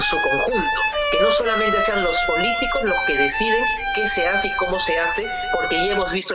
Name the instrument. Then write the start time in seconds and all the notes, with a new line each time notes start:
violin
0.00 G#5
0.51 A5
0.92 D5
1.45 E5
1.91 F5
2.86 G5
3.32 A5
3.78 G5
4.73 A5
5.23 F#5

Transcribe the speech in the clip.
su conjunto, que no solamente sean los políticos los que deciden qué se hace y cómo se hace, porque ya hemos visto